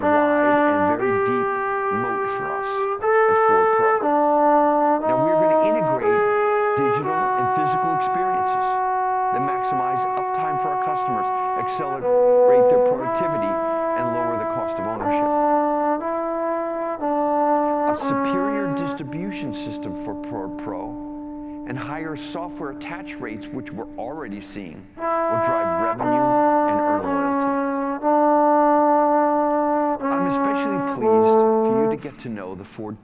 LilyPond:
\new Staff \with { instrumentName = "trombone" } { \time 4/4 \tempo 4 = 60 d'4 g'2 a'4 | d'4 dis'4 gis'4 fis'4~ | fis'1 | b4 e'2 d'4 |
e'4 d'4 cis'4 d'4~ | d'1~ | d'4 e'4 d'4 cis'4 | d'2 cis'4 a4 | }